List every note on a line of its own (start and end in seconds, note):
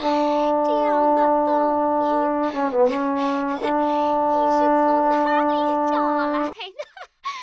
0.00 2.53 D4
2.53 2.71 C#4
2.71 2.88 B3
2.88 3.61 C#4
3.62 6.52 D4